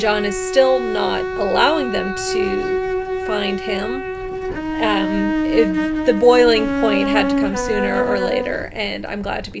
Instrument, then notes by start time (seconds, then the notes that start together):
cello
0.00 F#4
4.54 D#4
6.54 C#4
7.53 B3